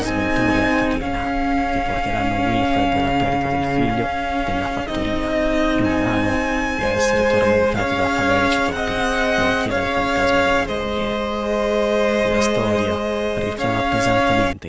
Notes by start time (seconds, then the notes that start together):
0.00 C4 D#4 G#4 G#5
1.00 C#4 F5
2.91 C#3
3.90 C#4
4.86 C4 D#4 D#5
5.84 G#5
6.78 G#3 G#4 C5
7.74 C#4 C#5 F5
8.71 C4 D#5 F#5
9.69 C#4 C#5 F5
10.66 G#3 C5 D#5
13.57 C#4 C#5 F5